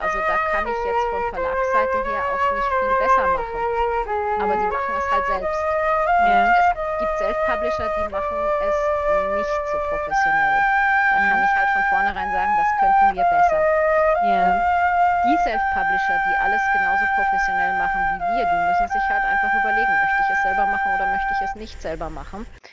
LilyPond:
\new Staff \with { instrumentName = "flute" } { \time 4/4 \tempo 4 = 89 dis''4 ais'4 c''4 cis''4 | c''4 ais'4 gis'4 cis''4 | dis''4 f''4 dis''2 | d''2. g''4~ |
g''2 gis''4 g''8 f''8 | dis''4 f''2 g''4~ | g''2. f''4 | g''1 | }